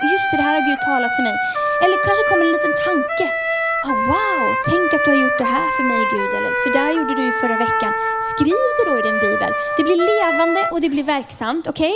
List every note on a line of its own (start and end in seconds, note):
0.00 0.77 G5
0.77 1.54 F#5
1.54 3.08 D5
3.08 3.85 E5
3.87 4.63 C5
4.63 5.40 D5
5.43 6.17 C5
6.17 6.94 B4
6.95 8.49 A4
8.50 9.98 D5
9.98 10.74 E5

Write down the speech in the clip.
Just det, det här har Gud talat till mig. Eller kanske kommer en liten tanke. Oh, wow, tänk att du har gjort det här för mig Gud. Eller så där gjorde du ju förra veckan. Skriv det då i din bibel. Det blir levande och det blir verksamt. Okej?